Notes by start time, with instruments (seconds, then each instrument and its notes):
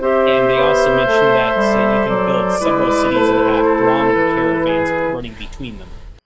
0.00 bassoon C4, clarinet G4, oboe C5, flute E5
0.54 bassoon B3
1.05 bassoon A3, clarinet A4
1.55 bassoon G3
2.08 bassoon F#3, flute D5
2.59 bassoon G#3, clarinet E4, oboe B4
3.13 bassoon A3, flute C5
3.65 oboe A4
4.13 bassoon E3, flute B4
4.67 oboe G#4